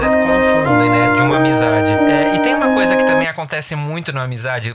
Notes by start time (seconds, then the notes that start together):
0.00 C4 D#4 C5 D#5
0.65 D4 F4 A#4 F5
1.30 D#4 G5
1.97 D4
2.59 C4 C5 G#5